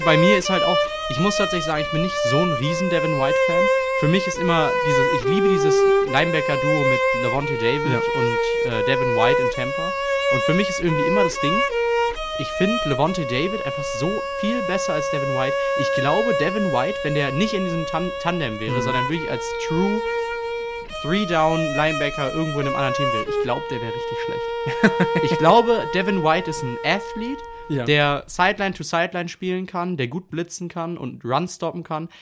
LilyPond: \new Staff \with { instrumentName = "violin" } { \time 4/4 \tempo 4 = 69 c''8 d''8 dis''4 d''4 c''4~ | c''4 b'4 g'4 c''4~ | c''8 ais'4. b'4 cis''4~ | cis''8 b'8 cis''8 ais'8 dis''4 cis''4~ |
cis''1~ | cis''4. b'8 ais'2 | dis''2 cis''8. gis'16 ais'4~ | ais'1 | }